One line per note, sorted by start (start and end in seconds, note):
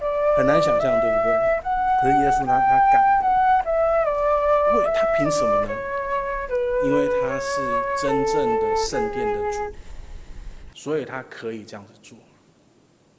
0.00 0.79 D5
0.79 1.60 E5
1.63 2.44 F#5
2.46 3.21 G5
3.21 3.62 F#5
3.64 4.04 E5
4.04 4.84 D5
4.84 5.24 E5
5.24 5.65 D5
5.67 6.48 C#5
6.49 7.28 B4
7.28 8.07 C#5
8.07 8.88 A4
8.92 9.73 G#4